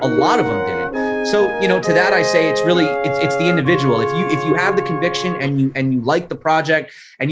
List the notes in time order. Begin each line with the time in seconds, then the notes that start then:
0.00 D#4 F#4 A#4 F#5
0.45 C#4 F4
0.91 C4 D#4 G#4 G#5
1.38 A#3 A#4
1.82 G#3 G#4 C5 D#5
2.72 C#4 C#5 F5
3.63 C#3 F4 G#4 C#5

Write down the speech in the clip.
A lot of them didn't. So, you know, to that I say it's really it's it's the individual. If you if you have the conviction and you and you like the project and